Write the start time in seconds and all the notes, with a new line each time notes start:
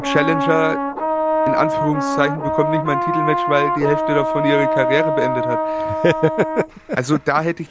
0.00 C#4
1.00 D#4
1.91 C#4
2.40 D#4
2.84 F4
3.82 D#4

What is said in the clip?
Challenger in Anführungszeichen bekommen nicht mal ein Titelmatch, weil die Hälfte davon ihre Karriere beendet hat. also da hätte ich